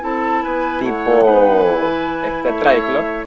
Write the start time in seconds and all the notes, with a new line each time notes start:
0.00 C4 E4 A4 A5
0.43 B3 B4 G#5
0.82 A3 C#5 F#5
1.23 B3 D#4 B4
1.63 E3 E4 G#5
2.43 A3 C#5 E5